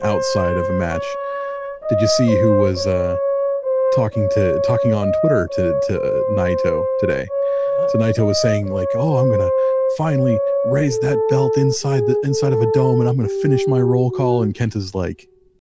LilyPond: \new Staff \with { instrumentName = "horn" } { \time 4/4 \tempo 4 = 132 c''2 cis''2 | dis''4 c''4 cis''2 | c''4 cis''2 dis''4 | cis''4 c''2. |
cis''2 dis''4 cis''4 | c''2 cis''2 | a'2 gis'4 a'4~ | a'4 g'2 fis'4 | }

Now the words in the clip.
outside of a match, did you see who was uh, talking to talking on Twitter to to Naito today? No. So Naito was saying like, "Oh, I'm gonna finally raise that belt inside the inside of a dome, and I'm gonna finish my roll call." And Kenta's like,